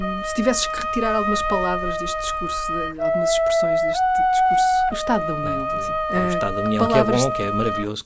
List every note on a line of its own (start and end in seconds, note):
0.00 2.94 D#5
2.98 3.93 E5
3.93 4.90 F#5
4.90 7.85 D#5